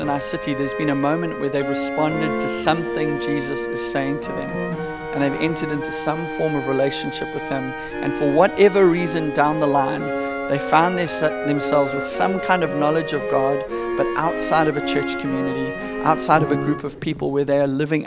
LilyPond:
<<
  \new Staff \with { instrumentName = "trumpet" } { \time 4/4 \tempo 4 = 114 dis''2. f''4~ | f''4 d''2. | dis''4 fis''2 g''4~ | g''2. gis''4 |
fis''4 gis''2 f''4 | fis''4 gis''8 fis''8 f''4 fis''8 f''8 | dis''2 cis''4 dis''4 | f''4 dis''2 cis''4 | }
  \new Staff \with { instrumentName = "horn" } { \time 4/4 c''2. cis''4 | c''4 ais'2.~ | ais'1~ | ais'1~ |
ais'4 gis'4 c''4 cis''4~ | cis''4 dis''4 cis''2~ | cis''4 c''4 ais'4 gis'8 fis'8 | f'4 ais'4 gis'8 fis'8 f'4 | }
  \new Staff \with { instrumentName = "viola" } { \time 4/4 gis'1 | f'1 | ais4 dis'2.~ | dis'2. f'4 |
dis'2 gis'2 | ais'4 gis'2 fis'8 gis'8 | ais'4 gis'4 f'4 dis'4 | cis'2 c'4 gis4 | }
  \new Staff \with { instrumentName = "double bass" } { \time 4/4 gis2. cis'4 | a4 ais2. | fis8 f8 dis2.~ | dis2 dis'4 d'4 |
dis'4 c'4 gis4 cis'4 | c'8 ais8 c'4 cis'8 c'8 ais8 gis8 | fis4 gis4 ais4 c'4 | cis'4 fis4 gis4 cis4 | }
>>